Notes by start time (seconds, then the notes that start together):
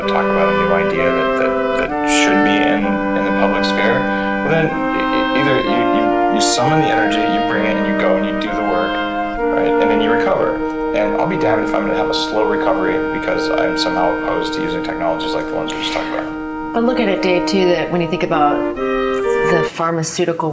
0.00 G3 G4 B4 D5
0.94 C4 C5 E5
1.42 B4
1.87 D4 A4 F#5
2.81 G3 B4 G5
4.68 C4 D#4 C5
5.63 D4 F4 F5
6.09 A#4
6.55 D#4 G5
7.04 F5
7.51 G3 D#5
8.43 G#3 C5 F5
9.36 A#3 D4 A#4
10.32 D#3 D#4 G5
16.86 D#4
18.30 D4 F4
18.74 C4 G4 D#5
19.22 A#3 D5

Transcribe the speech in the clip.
to talk about a new idea that, that, that should be in, in the public sphere. Well, then either you, you, you summon the energy, you bring it, and you go and you do the work, right? And then you recover. And I'll be damned if I'm going to have a slow recovery because I'm somehow opposed to using technologies like the ones we just talked about. But look at it, Dave, too, that when you think about the pharmaceutical